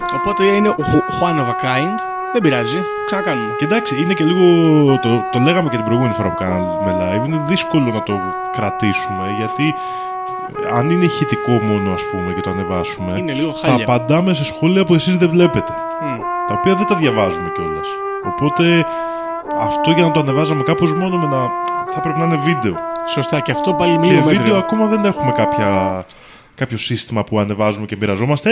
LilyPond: \new Staff \with { instrumentName = "trombone" } { \time 4/4 \tempo 4 = 74 f'4 fis'2 gis'4~ | gis'2 fis'4 e'4 | dis'4 e'4 fis'2~ | fis'4 gis'2. |
dis'2. e'4 | f'4 g'4. f'8 e'4 | d'4 g'4 f'4 fis'4 | e'4 d'4 e'4 d'4 | }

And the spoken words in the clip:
Οπότε είναι ο Ju- one of a kind. Δεν πειράζει. Θα ξανακάνουμε. Και εντάξει, είναι και λίγο. Το, το λέγαμε και την προηγούμενη φορά που κάναμε live. Είναι δύσκολο να το κρατήσουμε γιατί ε, αν είναι ηχητικό μόνο, ας πούμε, και το ανεβάσουμε. Είναι λίγο θα χάλια. απαντάμε σε σχόλια που εσείς δεν βλέπετε. Τα οποία δεν τα διαβάζουμε κιόλας. Οπότε αυτό για να το ανεβάζαμε κάπως μόνο με να. θα πρέπει να είναι βίντεο. Σωστά. Και αυτό πάλι Και λίγο βίντεο μέτριο. ακόμα δεν έχουμε κάποια, κάποιο σύστημα που ανεβάζουμε και μοιραζόμαστε.